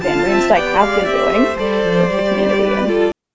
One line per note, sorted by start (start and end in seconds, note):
0.00 0.27 D3
0.00 0.54 F4
0.00 0.28 F5
0.00 0.52 A5
0.27 0.52 C4
0.27 0.54 E5
0.52 0.78 B3
0.52 1.56 G4
0.52 1.31 D5
0.52 0.78 G5
0.78 1.04 G#3
0.78 1.04 F5
1.04 1.30 C4
1.04 1.56 E5
1.30 1.56 A3
1.30 2.61 C5
1.56 1.84 G3
1.56 2.08 A4
1.56 3.12 D5
1.84 2.10 F3
2.10 3.12 G3
2.10 2.86 G4
2.64 2.87 B4
2.86 3.12 F4
2.86 3.12 A4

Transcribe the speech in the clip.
Van Riemsdyk have been doing with the community and